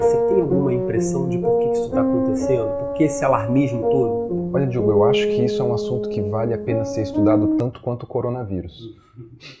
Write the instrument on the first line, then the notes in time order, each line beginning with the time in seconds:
tuba
0.00 A#3
0.49 F#3
0.95 F3
1.42 A#3
1.92 C4
2.40 C#4
3.82 A#3
4.29 F3
4.52 F#3
4.78 G#3
6.67 C#4
7.13 D#4